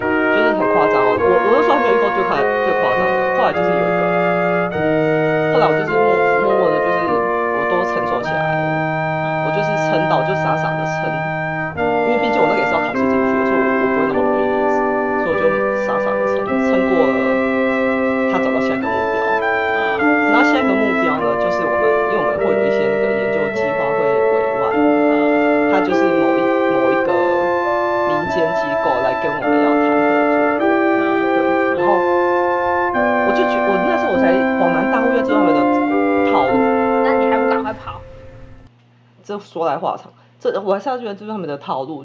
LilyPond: <<
  \new Staff \with { instrumentName = "trumpet" } { \time 4/4 \tempo 4 = 51 ais'8 c''8 cis''4 dis''4 f''4 | fis''4 f''8 dis''8 d''4 g''4~ | g''2 f''4 c''4 | d''2 e''2 |
a''8 g''8 f''8 e''8 d''4 e''4~ | e''4 f''4 g''4 a''4~ | a''4 f''4 g''4 a''4 | g''2 f''2 | }
  \new Staff \with { instrumentName = "horn" } { \time 4/4 fis'8 gis'8 ais'4 c''4 d''4 | dis''4 c''4 ais'2~ | ais'2. g'4~ | g'4 b'4 c''2 |
a'2 d''2 | cis''4 d''4 c''4. d''8 | e''4 d''4. c''4. | d''4 c''4. b'8 c''4 | }
  \new Staff \with { instrumentName = "trombone" } { \time 4/4 dis'4 f'4 fis'4 gis'4 | ais'4 f'2 dis'4~ | dis'2 d'4 e'4 | d'4 g'2. |
e'4 d'8 e'8 f'4 ais'4 | a'2 g'4 f'4 | e'4 a'4 g'4 f'4~ | f'4 e'4 f'8 g'8 a'4 | }
  \new Staff \with { instrumentName = "tuba" } { \time 4/4 dis'4 ais4 gis8 fis8 f4 | dis4 a4 ais4 dis4~ | dis2 ais4 c'4 | b4 g4 c'2 |
cis'4 d'8 c'8 ais8 a8 g4 | a4 d'4 e'4 f'4 | cis'4 d'4 e'4 f'4 | b4 c'4 d'4 c'4 | }
>>